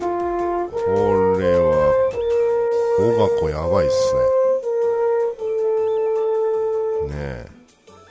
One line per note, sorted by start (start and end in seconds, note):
0.00 0.71 F4
0.72 1.41 A#4
1.41 2.12 C5
2.13 3.56 A#4
3.61 4.62 C5
4.62 5.34 A#4
5.37 7.12 A4